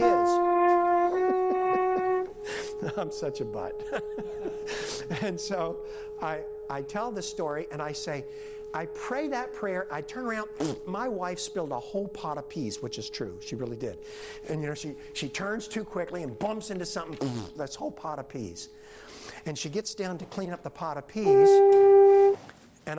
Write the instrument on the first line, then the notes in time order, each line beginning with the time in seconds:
horn
0.00 F4
1.12 F#4
2.26 G#4
21.24 G4